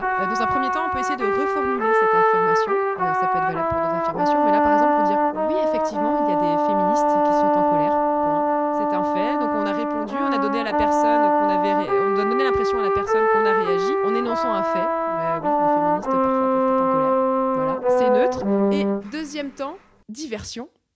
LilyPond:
\new Staff \with { instrumentName = "trombone" } { \time 4/4 \tempo 4 = 101 fis'2 g'4 a'4~ | a'8 g'8 fis'4 e'4 d'4~ | d'4 dis'4 d'2~ | d'1~ |
d'4 cis'4 d'2 | g'2 a'4 g'4 | e'2 d'4 c'4~ | c'2 b4 g4 | }